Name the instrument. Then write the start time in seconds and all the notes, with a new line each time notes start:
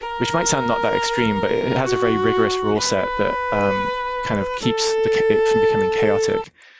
violin
0.01 A#4
1.83 F#4
2.77 B4
4.61 A4